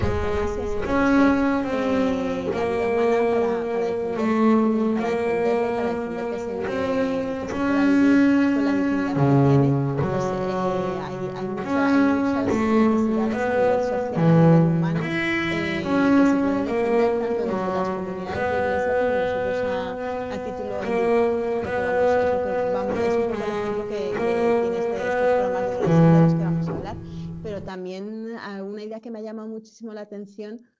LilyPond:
\new Staff \with { instrumentName = "double bass" } { \time 4/4 \tempo 4 = 72 gis4 cis'4 c'4 ais4~ | ais4 a4 ais2 | c'4 cis'2 cis4 | fis2 cis'4 a4 |
b4 e4 e'4 cis'4 | ais4 fis4 b2~ | b4 ais4 b4. ais8 | gis4 ais4 b4 e4 | }